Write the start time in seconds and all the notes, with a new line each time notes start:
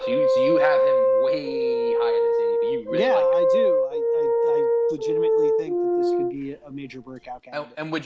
0.00 C5
1.43 A#4
2.86 C5
3.91 A#4
4.98 A4
5.65 F4